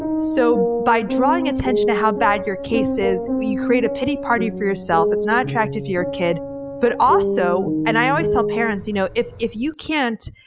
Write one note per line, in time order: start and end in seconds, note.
0.00 0.52 D#4
0.52 1.07 A#3
1.08 1.62 C4
1.65 2.15 G#3
2.15 2.70 C#4
2.72 3.00 C4
3.01 3.27 A#3
3.27 3.81 C4
3.81 4.35 C#4
4.35 4.90 F#3
4.91 5.43 G#3
5.43 5.97 C#3
5.97 7.06 C#4
7.08 7.62 G3
7.62 8.16 D#3
8.18 8.72 G#3